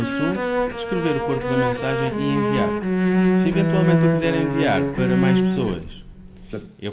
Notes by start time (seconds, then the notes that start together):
0.00 C#4
0.35 B3
0.71 A#3
1.41 B3
1.76 A#3
2.11 G#3
2.81 F#3
3.53 E3
4.22 C#3
4.96 F#3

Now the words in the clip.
assunto, escrever o corpo da mensagem e enviar. Se eventualmente eu quiser enviar para mais pessoas, eu